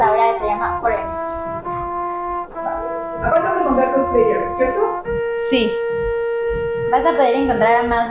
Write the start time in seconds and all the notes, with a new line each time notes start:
0.00 G4
0.40 F4
0.84 E4
1.64 F4
2.54 E4
3.38 F4
5.04 A#4